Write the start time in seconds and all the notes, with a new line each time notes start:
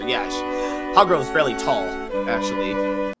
0.00 B3 D4 F#4 B4
1.04 A3 C#4 F#5
2.09 G3 D4 B4